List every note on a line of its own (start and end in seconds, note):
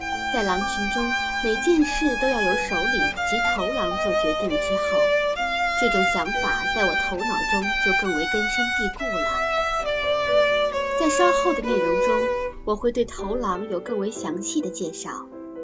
0.00 1.79 G5
1.81 2.68 G#5
2.68 3.13 G5
3.16 3.58 F5
3.58 4.47 D#5
4.49 5.35 D5
5.35 6.25 F5
6.25 7.14 G5
7.19 7.62 A5
7.62 8.04 G5
8.04 8.93 F#5
8.99 9.84 E5
9.84 10.72 D5
10.72 11.61 C#5
11.63 12.53 B4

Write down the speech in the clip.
在狼群中每件事都要由首领及头狼做决定之后，这种想法在我头脑中就更为根深蒂固了。在稍后的内容中，我会对头狼有更为详细的介绍。